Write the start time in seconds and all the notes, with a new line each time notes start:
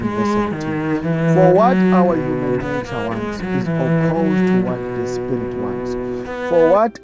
0.01 G#3
0.51 D#3
1.03 E3
1.57 F#3
2.08 B2
2.61 B3
2.85 A#3
3.13 G#3
3.41 F#3
3.65 E3
4.15 F#3
4.69 B2
6.25 B3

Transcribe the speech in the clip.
in verse 17 For what our human nature wants is opposed to what the Spirit wants. For what